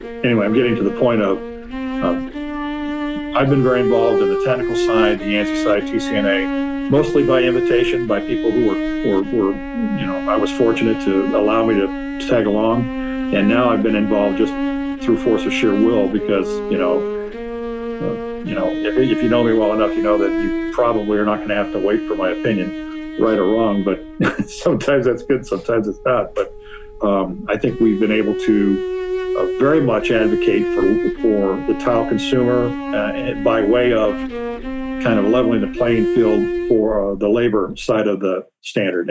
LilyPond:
\new Staff \with { instrumentName = "viola" } { \time 4/4 \tempo 4 = 52 ais4. c'8 d'4 g'4 | f'8 dis'8 cis'4 f'4 dis'4 | cis'2. c'4 | cis'4 c'4 gis4 ais4 |
dis'4 e'4 dis'2~ | dis'4 gis'2. | fis'2 f'4 cis'4~ | cis'4. c'16 ais16 c'4 f'4 | }